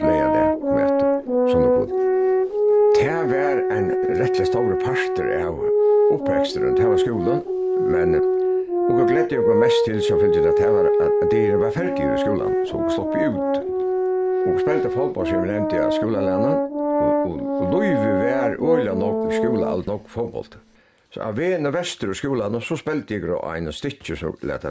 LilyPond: \new Staff \with { instrumentName = "horn" } { \time 4/4 \tempo 4 = 97 dis'4 cis'4 b4 fis'4 | gis'4 fis'2.~ | fis'4 gis'4 cis'8 fis'4 f'8 | fis'2 f'4 ais'4 |
gis'2. cis'4 | fis'8 e'8 dis'8 cis'8 fis'2~ | fis'8 e'8 dis'4 cis'4 d'4 | cis'2 b8 a4. | }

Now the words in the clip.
leia det, kom vi etter, sånn og kvult. Det var en rettelig stavre parter av oppveksteren, det var skolan, men Og jeg gledde jeg mest til så fyllte det at, var, at det var ferdig i skolan, så jeg slopp ut. Og jeg spilte fotball som jeg nevnte i skolelænen, og, og, og løyve vær øyla nok i skola, alt nok fotball. Så av veien og vester i skolan, så spilte jeg og en stikkje, så lette